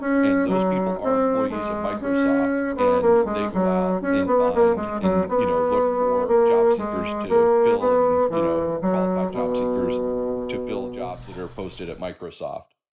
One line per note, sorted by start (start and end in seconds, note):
0.00 0.48 C#4
0.48 0.98 F#3
1.03 1.49 C4
1.49 2.00 G#3
2.00 2.76 C#4
2.76 3.01 B3
3.01 3.25 A#3
3.25 3.50 G#3
3.54 4.01 F#3
4.01 4.26 C#4
4.26 4.51 B3
4.54 4.75 A#3
4.75 5.01 G#3
5.02 5.27 F#3
5.28 6.27 B3
6.27 6.77 A#3
6.77 7.27 G#3
7.28 7.79 A#3
7.79 8.29 B3
8.29 8.80 E3
8.81 9.32 F#3
9.32 11.08 B2